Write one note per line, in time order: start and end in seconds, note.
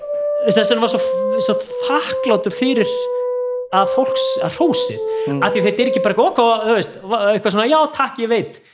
0.00 0.83 D5
0.83 1.65 C5
1.67 2.05 B4
2.05 2.47 C5
2.47 3.70 B4
3.70 4.53 C5
4.55 4.93 B4
4.93 5.35 A4
5.36 5.77 B4
5.77 6.18 C5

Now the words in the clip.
þess að var svo, svo þakkláttur fyrir að fólks, að hrósið. Mm. að því þetta er ekki bara okkur, þú veist, eitthvað svona, já takk ég veit.